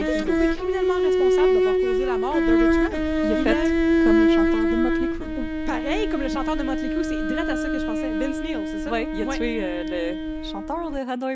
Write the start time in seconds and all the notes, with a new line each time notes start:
0.00 D#4
0.26 E4
0.57 F#4
2.32 E4
2.92 D#4
3.46 E4
5.19 D#4